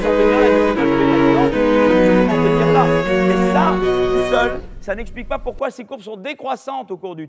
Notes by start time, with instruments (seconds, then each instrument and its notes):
0.00 cello G#3, viola D#4, violin G#4 B4
0.75 cello C#3, viola C#4, violin E4 A#4
1.50 cello G#3, viola B3, violin D#4 B4
1.92 cello F#3
2.28 cello E3, violin G#4 C#5
3.03 cello F#3, viola A#3, violin F#4
3.79 cello B2, viola F#3, violin D#5